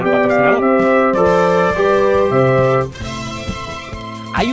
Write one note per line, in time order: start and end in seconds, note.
0.00 0.59 B3
0.00 1.14 G4
0.00 0.60 D5
0.00 0.29 G5
0.29 0.57 F5
0.59 1.15 C4
0.59 1.75 C5
0.59 1.13 E5
1.13 1.73 F3
1.13 1.73 A4
1.13 2.27 D5
1.75 2.30 G3
1.75 2.89 G4
1.75 2.32 B4
2.30 2.87 C3
2.30 2.89 C5
2.30 2.87 E5